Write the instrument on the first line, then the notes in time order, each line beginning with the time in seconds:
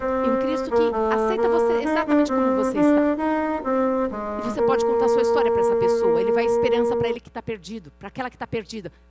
bassoon
0.00 C4
0.70 A#3
0.91 A3
1.36 A#3
1.83 D#4
2.06 D4
2.27 C4
2.74 D4
3.17 D#4
3.64 C4
4.11 G#3
4.56 A#3